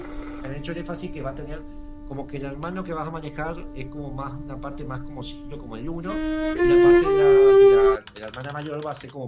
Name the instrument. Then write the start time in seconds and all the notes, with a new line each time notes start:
viola
0.00 D4
6.08 D#4
6.57 F4
7.03 G4